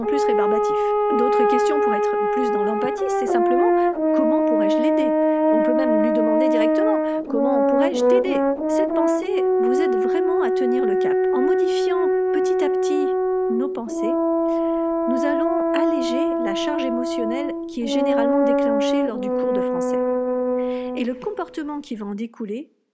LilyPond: \new Staff \with { instrumentName = "horn" } { \time 4/4 \tempo 4 = 91 gis'1~ | gis'8 g'8 f'4 dis'2~ | dis'2. cis'4 | b8 cis'8 dis'8 e'8 fis'2~ |
fis'1~ | fis'4 e'2.~ | e'2. cis'4~ | cis'4 b2. | }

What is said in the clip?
en plus rébarbatif. D'autres questions pour être plus dans l'empathie, c'est simplement comment pourrais-je l'aider? On peut même lui demander directement comment pourrais-je t'aider? Cette pensée vous aide vraiment à tenir le cap. En modifiant petit à petit nos pensées, nous allons alléger la charge émotionnelle qui est généralement déclenchée lors du cours de français. Et le comportement qui va en découler